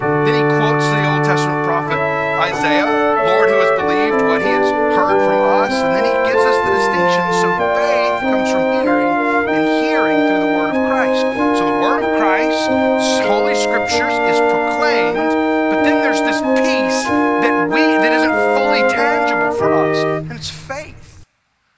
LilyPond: <<
  \new Staff \with { instrumentName = "trumpet" } { \time 4/4 \tempo 4 = 95 d''2. e''4 | fis''4 e''4 d''2 | g''2 a''2 | g''2 f''4 g''4~ |
g''4 gis''2 g''4~ | g''4 f''2. | g''2 gis''2 | g''4 f''2 dis''4 | }
  \new Staff \with { instrumentName = "horn" } { \time 4/4 a'1~ | a'8 d''8 cis''4 a'4 g'8 a'8 | b'4 c''4. ais'8 c''8 a'8 | d''4 c''4. ais'4.~ |
ais'4 c''4 ais'2 | c''2 ais'2~ | ais'2 c''4 ais'4~ | ais'4 c''4 ais'2 | }
  \new Staff \with { instrumentName = "trombone" } { \time 4/4 fis'2. e'4 | d'8 a'4 g'8 fis'8 e'8 d'4~ | d'4 e'4 f'2~ | f'4 dis'4 f'4 dis'4~ |
dis'2 f'4 dis'4~ | dis'2 d'2 | dis'2. f'4 | dis'4. d'16 c'16 d'4 g'4 | }
  \new Staff \with { instrumentName = "tuba" } { \time 4/4 d2. cis'4 | d'4 a4 d'8 c'8 b4 | g4 c'8 ais8 a8 g8 f4 | ais4 c'4 d'4 dis'4 |
d'4 c'4 d'4 dis'4 | c'4 gis4 ais2 | dis'4 d'4 c'4 d'4 | dis'4 gis4 ais4 dis4 | }
>>